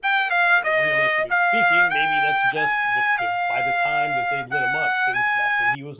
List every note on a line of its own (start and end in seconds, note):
0.02 0.30 G5
0.30 0.62 F5
0.63 1.27 D#5
1.30 1.89 F5
1.89 2.53 G5
2.55 3.18 G#5
3.18 4.45 F5
4.50 5.14 F#5
5.14 5.75 G#5